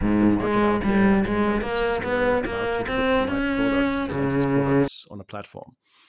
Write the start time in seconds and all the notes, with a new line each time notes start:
0.01 G#2
0.40 G#3
0.83 G3
1.25 G#3
1.61 A#3
2.03 B3
2.45 A#3
2.87 C4
3.28 C#4
4.10 C#3